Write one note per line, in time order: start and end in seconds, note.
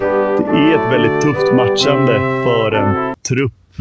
0.00 0.45 G3
0.00 0.43 B3
0.00 0.67 D4
0.00 0.44 G4
0.46 0.91 F#3
0.46 1.32 A3
0.46 1.81 D5
0.69 0.92 E4
0.91 1.36 D3
0.91 1.34 F#4
1.32 1.80 G3
1.32 1.78 B3
1.32 2.69 G4
1.80 2.70 C3
1.80 2.70 C4
1.80 2.72 E5
2.69 3.14 C4
2.69 2.94 D4
2.69 3.14 F#4
2.69 3.14 A4
2.95 3.14 E4